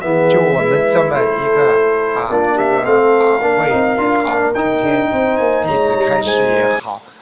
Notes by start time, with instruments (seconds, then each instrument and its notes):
0.00 tuba E3, trombone B3, horn G#4, trumpet E5
0.56 tuba G#3, trombone E4, horn B4
1.14 tuba A3, horn A4, trumpet C5
2.29 tuba A#3, trombone D4, horn F4, trumpet D5
2.54 horn G4, trumpet E5
2.83 tuba A3, trombone C4, horn A4, trumpet F5
3.40 tuba A#3, trombone D4, horn A#4
3.69 tuba C4, trombone D#4
3.97 tuba D4, trombone F4
4.25 tuba A#3, trombone D4
4.54 tuba D#4, trombone D#4, trumpet G5
4.83 tuba D4
5.11 tuba C4, horn C5
5.37 tuba A#3, trumpet G#5
5.66 tuba G#3, horn C#5, trumpet A#5
5.96 tuba G3
6.24 tuba G#3, horn C5, trumpet G#5